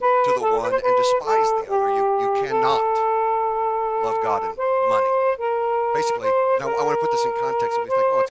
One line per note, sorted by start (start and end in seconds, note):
0.00 0.40 B4
0.40 0.60 A4
0.63 0.70 B4
0.70 0.81 C5
0.81 1.23 B4
1.23 1.65 A4
1.66 2.48 G4
2.48 4.55 A4
4.56 5.37 C5
5.37 6.20 A#4
6.21 6.62 C5
6.62 7.87 A#4
7.87 8.28 C5